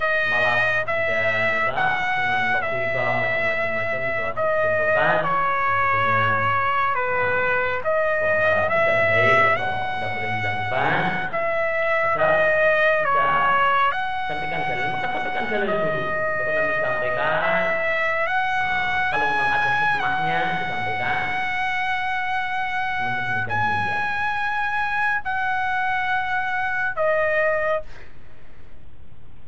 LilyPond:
\new Staff \with { instrumentName = "trumpet" } { \time 4/4 \tempo 4 = 69 dis''4 e''4 fis''4 e''4~ | e''4 dis''4 cis''2 | b'4 dis''4 e''4 fis''4~ | fis''4 e''4 dis''4 cis''4 |
fis''2 dis''2 | e''4 fis''4 gis''4 fis''4~ | fis''2. gis''4~ | gis''4 fis''2 dis''4 | }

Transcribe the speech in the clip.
malah dan apa dengan logika macam-macam macam setelah disimpulkan hukumnya uh, tidak baik atau tidak boleh dilakukan. Padahal bisa disampaikan dalil maka sampaikan dalil dulu. Baru nanti sampaikan uh, kalau memang ada hikmahnya disampaikan. Hikmahnya demikian demikian